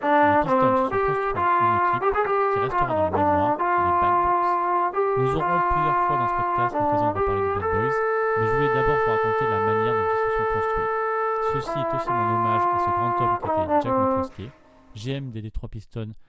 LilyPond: \new Staff \with { instrumentName = "trombone" } { \time 4/4 \tempo 4 = 134 d'4 c'4 g'4 f'4~ | f'8 g'16 gis'16 g'4 f'8 dis'8 d'4 | f'2. g'4 | f'2. d'4 |
g'4 a'2.~ | a'1~ | a'2 e'4 f'4~ | f'2 dis'8 d'8 c'4 | }